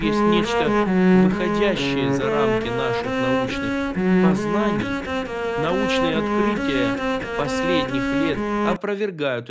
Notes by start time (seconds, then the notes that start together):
0.01 G#3
0.44 A#3
0.65 G#3
0.86 F#3
1.32 G#3
1.77 C#3
2.20 A3
2.62 A#3
3.04 C4
3.50 C#4
3.95 F#3
4.36 G#3
4.82 C#4
5.05 C4
5.26 A#3
5.69 C4
6.13 G#3
6.56 C#4
6.98 C4
7.23 A#3
7.45 C4
7.89 C#4
8.35 G#3